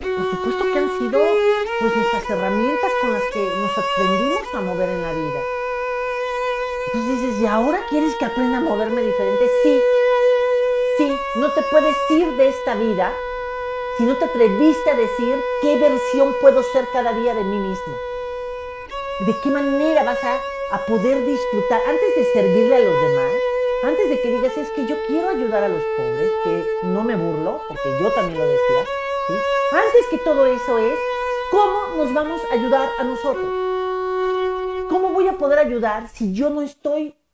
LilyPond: \new Staff \with { instrumentName = "violin" } { \time 4/4 \tempo 4 = 54 fis'4 gis'8 ais'8 b'4 cis''4 | b'2. ais'4 | b'2 cis''4 b'4~ | b'1~ |
b'4 cis''2 b'4~ | b'2 a'2~ | a'4 cis''8 b'8 cis''4 b'4~ | b'4 ais'4 fis'2 | }